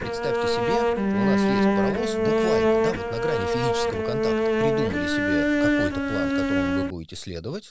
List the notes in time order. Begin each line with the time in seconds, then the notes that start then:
0.03 A#3
0.96 G3
1.95 A3
2.95 A#3
3.92 A3
4.92 D4
5.90 C#4